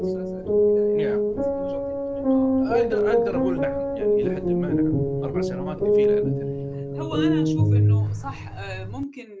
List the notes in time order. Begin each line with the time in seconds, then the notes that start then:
0.00 F#3
0.46 G#3
1.36 C#4
2.23 C4
2.70 A#3
2.89 G#3
3.09 A#3
3.33 C4
3.56 C#4
3.99 G#3
4.24 F#3
4.43 F3
4.68 D#3
4.92 C#3
5.34 F#3
5.80 G#3
6.22 C#3
7.13 D#3
7.57 G#2